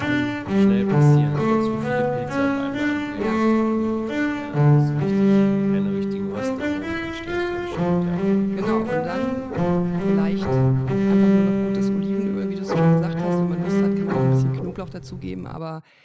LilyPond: \new Staff \with { instrumentName = "double bass" } { \time 4/4 \tempo 4 = 132 d'4 g4 d4 a4 | b4 cis'4 d'4 a4~ | a4 d'4 d4 g4~ | g2 c'8 d'8 e'4 |
f'4 f4 g4 a8 b8 | c'4 f4 g4 c4 | g1 | e4 f4 g4 c4 | }